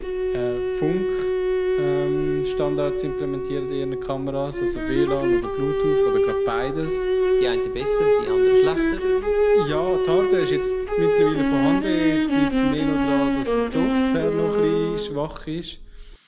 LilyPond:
\new Staff \with { instrumentName = "viola" } { \time 4/4 \tempo 4 = 127 fis'1~ | fis'1~ | fis'4. f'8 dis'8 f'16 g'16 f'8 g'8~ | g'2~ g'8 fis'4.~ |
fis'8 gis'4 fis'4 e'8 fis'8 gis'8~ | gis'8 fis'2~ fis'8 gis'4 | cis'4 dis'4 cis'8 c'8 cis'4~ | cis'8 ais8 c'4 gis2 | }